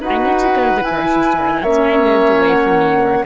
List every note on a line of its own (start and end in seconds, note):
0.00 0.81 D#4
0.00 0.80 F#4
0.00 1.62 B4
0.00 0.84 F#5
0.80 1.61 E4
0.80 1.62 E4
0.80 1.62 G#5
1.62 3.24 A#3
1.62 3.24 C#4
1.62 3.24 C#5
1.62 2.43 E5
2.46 3.24 F#5